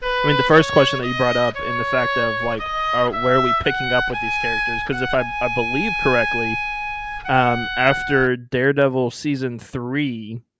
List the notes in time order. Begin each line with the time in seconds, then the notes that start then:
0.02 B4
0.52 C#5
1.02 D#5
1.54 C#5
2.58 D#5
3.12 E5
3.64 F#5
4.13 G#5
4.91 F#5
5.17 G#5
7.24 F#5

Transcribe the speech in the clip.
I mean, the first question that you brought up in the fact of like are where are we picking up with these characters? Because if I, I believe correctly, um, after Daredevil season three,